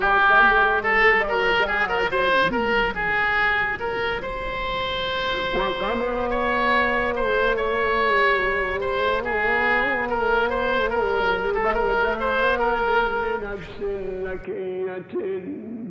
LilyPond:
\new Staff \with { instrumentName = "oboe" } { \time 4/4 \tempo 4 = 143 g'2 a'4 ais'4 | gis'8 ais'8 c''4 ais'4 gis'4~ | gis'4 ais'4 c''2~ | c''2. cis''4~ |
cis''4 c''4 cis''2~ | cis''4 c''4 gis'2 | ais'4 c''4 ais'4. a'8 | ais'4 c''4 ais'2 | }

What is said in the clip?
وقبر ببغداد. وقبر ببغداد لنفس لكية.